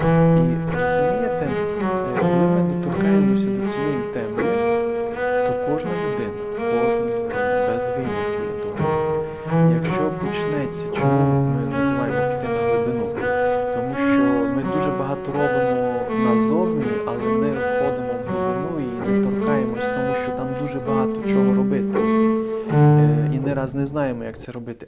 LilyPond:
\new Staff \with { instrumentName = "double bass" } { \time 4/4 \tempo 4 = 82 e4 b4 gis8 fis8 f4 | g4 gis4 ais4 b4 | gis4 ais4 b4 gis4 | dis4 e8 fis8 gis4 cis4 |
cis'8 b8 ais4 b4 cis'4 | fis4 b4 a4 gis8 a8 | b4 fis4 g8 a8 b4~ | b8 a8 g4 a4 d4 | }